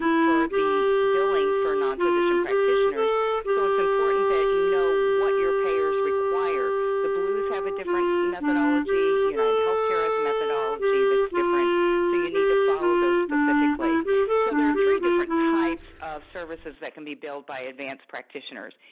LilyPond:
\new Staff \with { instrumentName = "clarinet" } { \time 4/4 \tempo 4 = 122 e'4 g'2. | f'4 g'4 a'4 g'4~ | g'1~ | g'1 |
f'4 d'4 g'4 a'4~ | a'2 g'4 f'4~ | f'4 g'4 f'4 d'4 | e'8 g'8 a'8 d'8 g'8 f'8 e'4 | }